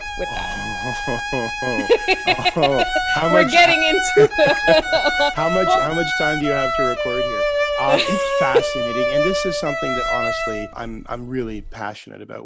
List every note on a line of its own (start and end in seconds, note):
0.00 2.68 G#5
2.71 3.24 F#5
3.24 3.47 E5
3.47 4.28 F#5
4.30 4.81 G#5
4.81 5.35 F#5
5.36 5.89 E5
5.89 6.42 F#5
6.43 6.96 E5
6.96 8.03 D5
8.03 8.57 C#5
8.59 9.65 D5
9.65 10.72 E5